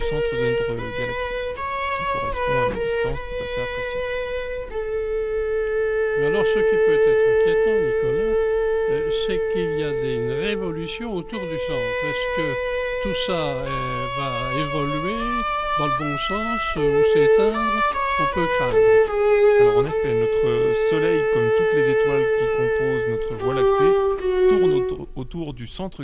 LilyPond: \new Staff \with { instrumentName = "viola" } { \time 4/4 \tempo 4 = 77 ais'4 b'4 cis''4 b'8 ais'8 | b'2 a'2~ | a'1~ | a'2~ a'8 b'4.~ |
b'4. cis''2 d''8~ | d''8 e''4 a'4 d''8 cis''8 b'8 | a'8 gis'4 a'2~ a'8~ | a'2 g'4 fis'4 | }